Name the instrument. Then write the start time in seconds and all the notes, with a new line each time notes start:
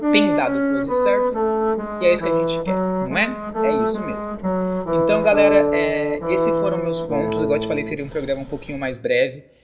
bassoon
0.00 D4
0.42 C#4
0.87 B3
1.34 A3
1.76 G#3
2.19 E3
2.65 F#3
3.08 G#3
3.53 A3
3.92 G#3
4.42 F#3
4.84 E3
5.29 D3
6.20 E3
7.07 A2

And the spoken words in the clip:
Tem dado close certo. E é isso que a gente quer, não é? É isso mesmo. Então, galera, é, esses foram meus pontos. Igual eu te falei, seria um programa um pouquinho mais breve.